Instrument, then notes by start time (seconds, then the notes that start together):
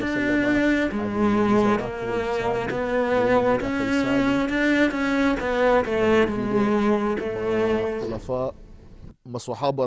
cello
0.00 D4
0.91 G#3
1.79 A#3
2.70 B3
3.60 C#4
4.49 D4
4.91 C#4
5.39 B3
5.85 A3
6.27 G#3
7.19 A3